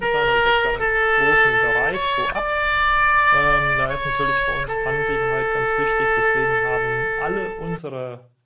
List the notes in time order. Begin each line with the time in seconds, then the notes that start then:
0.01 A#4
0.79 A4
1.93 C#5
2.34 D5
3.88 C#5
4.67 A4